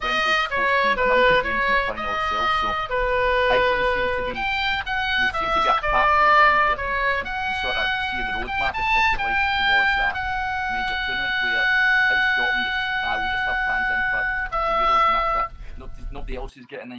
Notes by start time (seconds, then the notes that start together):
0.00 D#5
0.50 C#5
0.96 B4
1.43 C#5
1.96 D#5
2.89 B4
4.34 G5
4.86 F#5
5.33 E5
5.82 D5
6.77 C#5
7.24 F#5
8.47 G5
8.73 A5
9.17 G5
10.13 F#5
14.51 E5